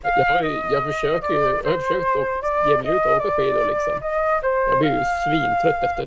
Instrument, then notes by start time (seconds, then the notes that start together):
flute
0.03 F5
0.42 D#5
1.21 D5
1.64 C5
2.42 D5
2.84 D#5
3.19 D5
4.00 D#5
4.42 C5
4.82 F5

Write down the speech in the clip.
Jag, jag, försöker ju, jag har försökt att ge mig ut och åka skidor liksom. Jag blir ju svintrött efter